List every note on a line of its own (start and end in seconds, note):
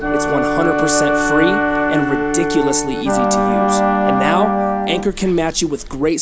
0.00 3.03 D3
0.00 3.07 D4
0.00 3.04 F#4
0.00 2.03 D5
2.03 3.04 A4
3.03 5.07 G3
3.03 5.11 A#3
3.03 5.07 D4
3.03 5.07 G4